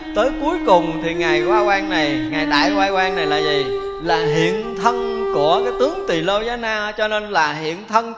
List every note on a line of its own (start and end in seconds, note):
0.00 1.13 D#4
1.13 1.71 F4
1.73 2.30 D#4
2.30 2.87 D4
2.87 4.04 G4
4.05 4.62 A4
4.62 6.36 G4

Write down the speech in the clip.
tới cuối cùng thì ngày qua quan này ngày đại qua quan này là gì? Là hiện thân của cái tướng tỳ lô giá na, cho nên là hiện thân